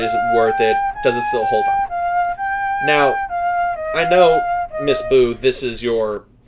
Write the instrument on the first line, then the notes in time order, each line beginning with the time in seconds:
flute
0.00 F5
0.45 G5
0.94 G#5
1.40 G5
1.89 F5
2.36 G5
3.29 F5
3.75 D#5
3.98 F5
4.70 D#5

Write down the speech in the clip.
Is it worth it? Does it still hold up? Now, I know Miss Boo, this is your